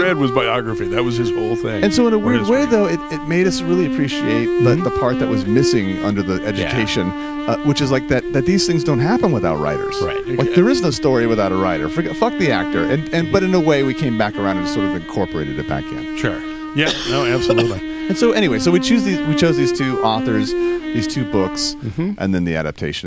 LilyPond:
\new Staff \with { instrumentName = "viola" } { \time 4/4 \tempo 4 = 88 g'4 f'4. dis'8 d'4~ | d'4 c'4 d'8 f'8 g'8 c'8 | f'8 dis'8 d'2. | f'2 g'4 f'4 |
dis'2 d'4 dis'4~ | dis'4 d'4 dis'2~ | dis'4 f'4 dis'4 c'4 | d'8 f'8 g'8 c'8 f'8 dis'8 d'4 | }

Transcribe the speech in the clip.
read was biography. That was his whole thing. And so, in a weird way, though, it, it made us really appreciate the, the part that was missing under the education, uh, which is like that that these things don't happen without writers. Right. Like there is no story without a writer. Forget, fuck the actor. And and but in a way, we came back around and just sort of incorporated it back in. Sure. Yeah. No. Absolutely. And so anyway, so we choose these. We chose these two authors, these two books, Mm-hmm. and then the adaptation.